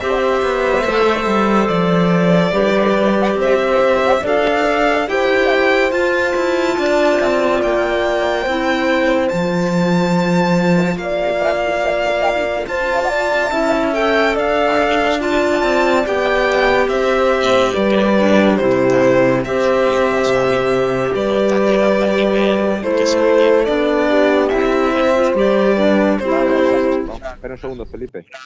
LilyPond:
<<
  \new Staff \with { instrumentName = "violin" } { \time 4/4 \tempo 4 = 71 e''2 d''2 | e''4 f''4 g''4 a''4~ | a''4 g''2 a''4~ | a''4 f''2 a''4~ |
a''8 g''8 f''4 a''4 g''4 | e''4 d''4 c''4 e''4~ | e''4 d''2 c''4 | d''4 e''4 d''4 c''4 | }
  \new Staff \with { instrumentName = "horn" } { \time 4/4 c''2. b'4 | c''4 d''4 c''2 | d''2 c''2~ | c''4 d''2 c''8 d''8 |
e''4 d''2. | c''4 b'4 g'4 c''4~ | c''4 b'2 a'4~ | a'8 g'4 c''4 b'8 g'4 | }
  \new Staff \with { instrumentName = "clarinet" } { \time 4/4 g'4 a'2 g'4~ | g'4 a'4 g'4 f'4~ | f'2 e'4 f'4~ | f'1 |
e'8 a'4. f'4 g'4~ | g'4. d'8 e'4 g'4~ | g'2. e'4 | d'4 e'8. f'16 g'8 d'8 e'4 | }
  \new Staff \with { instrumentName = "cello" } { \time 4/4 c'8 b8 a8 g8 f4 g4 | c'4 d'4 e'4 f'8 e'8 | d'8 c'8 ais4 c'4 f4~ | f4 ais2 f'4 |
cis'4 d'4. c'8 b4 | c'4 g4 c4 c'4 | c4 g2 a4 | b4 c'4 g4 c'4 | }
>>